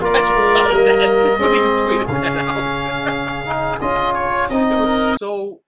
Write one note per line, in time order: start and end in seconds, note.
0.00 0.35 A#3
0.00 0.69 F4
0.00 1.39 A#4
0.00 0.73 D5
0.35 0.69 G#3
0.70 1.37 G3
0.70 1.39 A#3
0.70 2.07 D#5
1.37 2.06 G#3
1.37 2.07 C4
1.37 4.82 G#4
2.07 3.80 C#3
2.07 3.45 C#4
2.07 3.79 F5
3.45 3.79 D#4
3.80 4.49 C#4
3.80 4.50 F4
3.80 4.13 D#5
4.13 4.48 C#5
4.49 5.17 C4
4.49 5.17 D#4
4.49 5.17 D#5
4.82 5.17 A#4